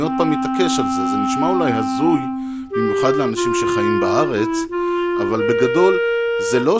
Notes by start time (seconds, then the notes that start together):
0.00 C4
2.70 G4
3.33 F4
4.33 E4
4.68 F4
5.35 A#4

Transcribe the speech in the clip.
עוד פעם מתעקש על זה, זה נשמע אולי הזוי. במיוחד לאנשים שחיים בארץ, אבל בגדול זה לא